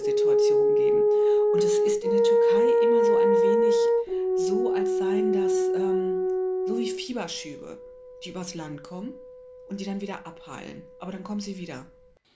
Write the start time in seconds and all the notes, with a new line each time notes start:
0.00 G#4
2.02 A#4
4.07 F#4
7.10 B4